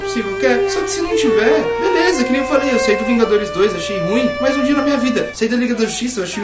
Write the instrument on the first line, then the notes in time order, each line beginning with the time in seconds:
violin
0.00 G4
1.09 A4
1.60 A#4
2.12 C5
3.21 D5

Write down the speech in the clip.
possível, quer. Só que se não tiver, beleza, que nem eu falei, eu saí do Vingadores 2, achei ruim, mas um dia na minha vida, saí da Liga da Justiça, eu achei